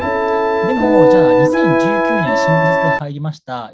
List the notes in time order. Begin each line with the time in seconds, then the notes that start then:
0.00 C#4 E4 A4 A5
0.79 B3 D#4 B4
1.51 E4 G#5
2.24 C#4 C#5 A5